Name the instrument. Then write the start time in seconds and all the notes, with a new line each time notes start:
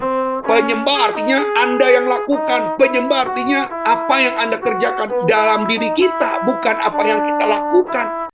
trombone
0.00 C4
0.45 C#4
0.94 G#4
1.14 D#4
1.37 G#4
2.33 D#4
2.79 E4
3.25 F#4
3.70 E4
4.61 F#4
5.08 B3
5.31 E4
5.76 D#4
6.00 E4
6.91 D4
7.87 E4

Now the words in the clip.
Penyembah artinya Anda yang lakukan. Penyembah artinya apa yang Anda kerjakan dalam diri kita, bukan apa yang kita lakukan.